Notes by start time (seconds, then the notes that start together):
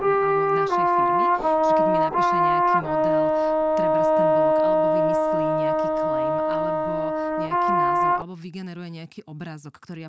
0.00 G4
0.69 F4
1.41 D#4
2.13 F4
2.83 D#4
7.50 F4